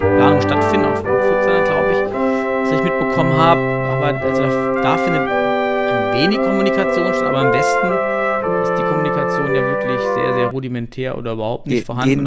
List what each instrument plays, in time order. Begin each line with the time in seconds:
0.00 tuba G2, trombone B3, horn D4, trumpet G4
0.51 trombone A3
1.04 tuba G3, trombone B3, horn G4, trumpet D5
2.10 trombone C4, tuba C4, trumpet E5
3.14 tuba C3
4.19 tuba C4, trombone G4, horn C5
4.75 trumpet F5
5.26 tuba B3, horn D5, trumpet G5
6.32 tuba C4, horn C5, trumpet E5
6.85 tuba B3
7.38 tuba A3, trombone F4, trumpet F5
7.87 tuba G3, trombone G4, trumpet E5
8.41 tuba F3, trombone A4, trumpet D5
9.45 tuba G3, trombone G4, horn B4
10.01 trombone F4